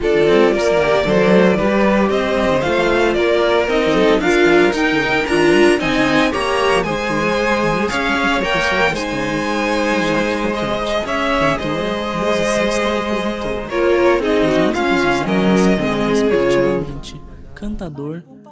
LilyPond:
<<
  \new Staff \with { instrumentName = "violin" } { \time 4/4 \tempo 4 = 114 d''1 | dis''4 f''4 d''4 dis''4 | f''4 g''4 ais''4 gis''4 | ais''4 gis''2 f''4 |
g''4 gis''2. | dis''4 e''4 dis''2~ | dis''2 cis''4 dis''4 | f''4 dis''2 cis''4 | }
  \new Staff \with { instrumentName = "violin" } { \time 4/4 a'4 ais'4 c''4 b'4 | c''2 ais'4. a'8 | ais'2. dis''4 | cis''4 c''2 cis''4~ |
cis''4 c''2.~ | c''4 cis''4 c''2~ | c''2 ais'4 gis'8 fis'8 | f'4 ais'4 gis'2 | }
  \new Staff \with { instrumentName = "viola" } { \time 4/4 f'4. g'8 a'4 g'4~ | g'4 f'2 dis'4 | f'4 dis'4 f'4 dis'4 | g'4 gis'2. |
ais'4 dis'2. | gis'1~ | gis'2 f'4 dis'4 | cis'2 c'4 f'4 | }
  \new Staff \with { instrumentName = "cello" } { \time 4/4 d'8 c'8 ais4 fis4 g4 | c'4 a4 ais4 c'4 | d'4 dis'4 d'4 c'4 | ais4 gis2 cis'4 |
ais4 gis2.~ | gis4 cis'4 gis2~ | gis2 ais4 c'4 | cis'4 fis4 gis4 cis4 | }
>>